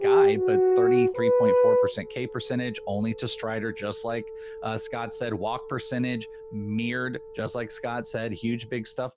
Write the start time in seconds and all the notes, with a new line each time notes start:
0.00 G4
0.34 F#4
1.14 B4
1.93 A4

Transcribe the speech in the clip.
guy, but 33.4% K percentage only to Strider, just like uh, Scott said, walk percentage mirrored, just like Scott said, huge, big stuff.